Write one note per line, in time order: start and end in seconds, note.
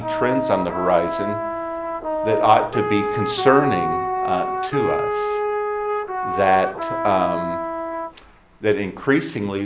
0.00 0.67 D#4
0.69 2.02 E4
2.02 2.70 D#4
2.72 3.37 G#4
3.37 4.72 F#4
4.72 6.06 G#4
6.07 6.74 F#4
6.77 8.12 E4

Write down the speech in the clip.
trends on the horizon that ought to be concerning uh, to us. That um, that increasingly